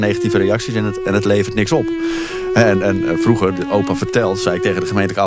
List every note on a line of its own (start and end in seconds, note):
0.02 0.57 F4
0.57 1.70 F#4
1.70 2.27 E4
2.29 2.85 F#4
2.85 3.42 E4
3.46 4.01 C#4
4.01 5.15 F#4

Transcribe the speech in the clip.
negatieve reacties en het, en het levert niks op. En, en vroeger, de opa vertelt, zei ik tegen de gemeentelijke